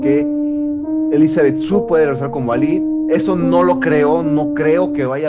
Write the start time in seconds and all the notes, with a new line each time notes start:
0.00 D4
0.83 D#4
1.71 A#3
2.51 D#4
3.39 C4
4.21 D4